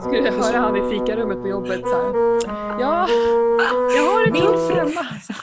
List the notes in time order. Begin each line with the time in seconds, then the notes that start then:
0.00 B2
1.82 B3
2.12 A#3
2.45 G#3
3.06 A#3
3.67 B3
4.29 E3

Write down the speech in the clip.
Skulle jag höra han i fikarummet på jobbet så här. Ja, jag har det Min fru- hemma.